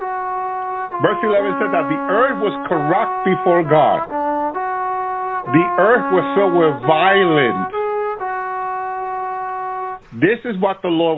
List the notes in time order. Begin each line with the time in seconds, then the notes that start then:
0.00 F#4
0.90 F4
1.38 C#4
2.72 F#4
3.63 E4
4.09 D4
4.53 F#4
5.45 F4
5.92 C#4
6.82 F#4
7.72 G#4
8.19 F#4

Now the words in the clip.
Verse 11 says that the earth was corrupt before God. The earth was filled with violence. This is what the Lord